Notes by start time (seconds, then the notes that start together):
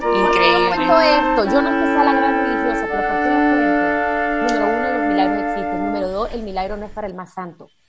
0.00 A#3 F4 D5 A#5
0.69 C4 D#4 C5 A5
1.39 C#4 E4 G5
1.46 A4
2.87 D4 F#5
3.56 F5